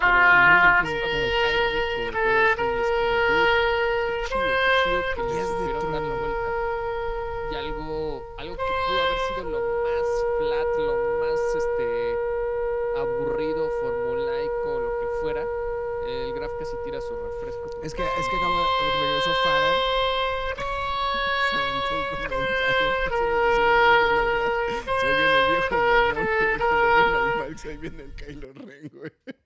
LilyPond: \new Staff \with { instrumentName = "oboe" } { \time 4/4 \tempo 4 = 70 f'4 ais'4. a'8 ais'4~ | ais'4 c''4 ais'2~ | ais'2 c''4 ais'4~ | ais'1~ |
ais'1~ | ais'4 c''2. | cis''2 c''4 ais'4~ | ais'4 c''4 ais'8 a'8 ais'4 | }